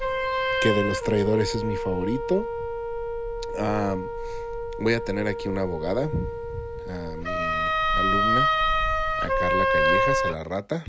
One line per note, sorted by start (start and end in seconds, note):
0.00 1.01 C5
1.01 7.22 A#4
7.24 9.28 D#5
9.28 10.31 C5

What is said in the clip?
que de los traidores es mi favorito. Ah, voy a tener aquí una abogada, a mi alumna, a Carla Callejas, a la rata.